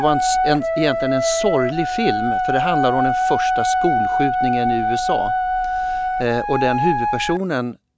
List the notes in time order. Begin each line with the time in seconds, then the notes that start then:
0.00 F#5
0.59 E5
1.70 F#5
6.25 G#5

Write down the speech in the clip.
var en, en, egentligen en sorglig film för det handlar om den första skolskjutningen i USA. Eh, och den huvudpersonen